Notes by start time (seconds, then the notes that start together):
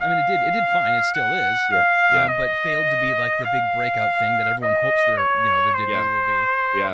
0.00 F5
1.14 F#5
1.72 F5
2.28 D#5
3.44 F5
4.62 D#5
5.17 C#5
5.74 C5